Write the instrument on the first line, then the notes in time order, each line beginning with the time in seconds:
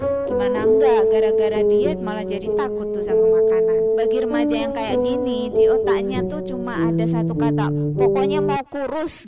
tuba
0.00 C#4
0.29 B3
0.61 A3
1.54 G#3
1.82 F#3
2.45 G#3
3.08 A3
4.30 D4
4.57 C#4
4.90 B3
5.53 A3
5.83 G3
6.14 F#3
6.74 E3
7.33 D3
7.96 G3